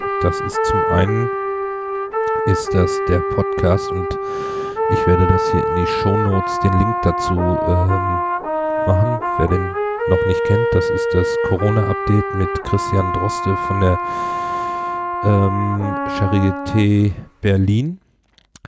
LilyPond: \new Staff \with { instrumentName = "trombone" } { \time 4/4 \tempo 4 = 114 g'4 a'4 g'2 | a'4 g'2.~ | g'4 a'2. | f'2 dis'4 f'4 |
dis'4. f'8 g'8 gis'8 ais'4~ | ais'2 g'2 | f'1~ | f'2 cis'2 | }